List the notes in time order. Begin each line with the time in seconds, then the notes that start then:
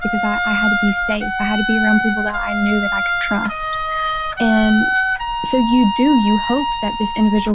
0.00 F5
1.20 F#5
2.33 F5
3.48 D#5
4.36 F#5
5.19 A#5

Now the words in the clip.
because I, I had to be safe. I had to be around people that I knew that I could trust. And so you do, you hope that this individual